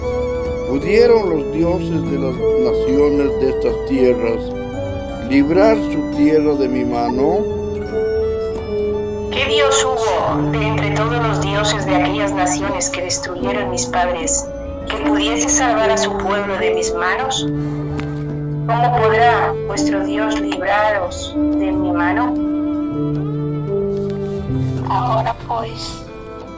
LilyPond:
\new Staff \with { instrumentName = "tuba" } { \time 4/4 \tempo 4 = 76 b4 gis4 e4 a4~ | a4 b4 cis'4 d'4~ | d'4 gis4 a4 gis4 | a4 d2 d'4 |
cis'4 b4 cis'4 d'4 | g4 a4 d2 | a4 d'4 cis'4 d'4~ | d'4 d4 g4 c4 | }